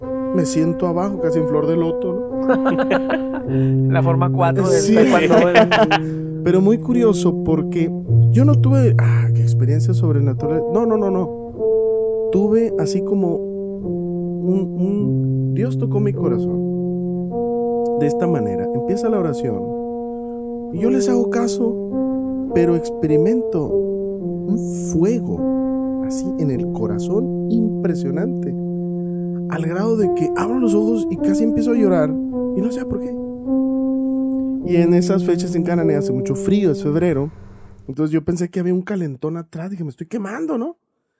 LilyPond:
\new Staff \with { instrumentName = "tuba" } { \time 4/4 \tempo 4 = 52 c'4 b4 c'4 c4 | g8 f8 dis4 f4 ais,4~ | ais,4 ais4 a4 g4 | f4 c4 f4 ais4~ |
ais2 g4 c'8 ais8 | a8 g8 f4 c'4 f4~ | f2 f'8 e'8 d'8 c'8 | b4 c'4 f4 g4 | }